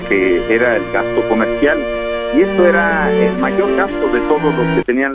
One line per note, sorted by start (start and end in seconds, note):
0.00 1.94 A#2
0.00 2.88 A#3
0.00 2.43 F4
0.00 4.34 D5
1.95 2.40 A#3
2.40 2.89 G3
2.40 2.89 G4
2.88 3.39 F#3
2.88 3.36 A3
2.88 3.38 A4
3.40 3.62 G3
3.40 3.62 A#3
3.40 3.88 G4
3.62 3.86 A3
3.62 3.86 C4
3.87 4.37 A#3
3.87 4.60 D4
3.87 4.38 F4
4.34 4.83 E3
4.34 4.83 A#4
4.34 4.83 G5
4.61 4.83 C#4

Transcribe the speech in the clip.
que era el gasto comercial. Y esto era el mayor gasto de todos los que tenían